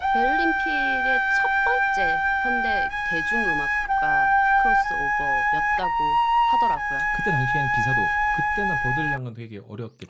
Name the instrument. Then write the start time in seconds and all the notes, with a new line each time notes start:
flute
0.00 G5
2.89 G#5
3.87 G5
4.83 G#5
5.81 A#5
6.75 G#5